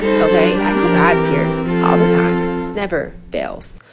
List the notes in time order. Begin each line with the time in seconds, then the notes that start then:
0.00 G3 D#4 A4 C5
0.28 F#3 D4
0.54 G3 G4 A#4
0.83 F3
1.10 E3 C4
1.64 F3 F4 A4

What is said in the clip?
Okay, I know God's here all the time never fails.